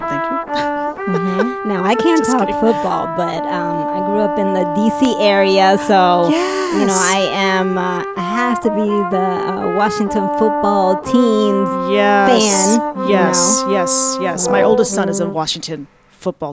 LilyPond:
\new Staff \with { instrumentName = "trombone" } { \time 4/4 \tempo 4 = 125 e'4 d'4 g'2 | a'4 d'4 e'4 d'4~ | d'1~ | d'2 g'2~ |
g'4 f'4 dis'8 f'8 g'4 | gis'4 d'2 c'4~ | c'2 d'4 c'4~ | c'2 b4 g4 | }